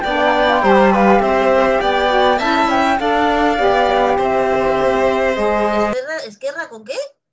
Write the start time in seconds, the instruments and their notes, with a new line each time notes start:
0.00 cello B3, saxophone D4, violin D5, flute G5
0.61 cello G3, saxophone G4, violin C5
0.92 violin B4, flute F5
1.19 cello C4, violin C5, flute E5
1.79 cello B3, violin D5, flute G5
2.07 saxophone F#4
2.38 cello C#4, saxophone E4, violin E5, flute A5
2.70 flute G5
2.99 cello D4, saxophone A4, violin D5, flute F5
3.57 cello B3, saxophone G4
4.17 cello C4, violin C5, flute E5
5.34 cello G#3, saxophone G#4, flute D#5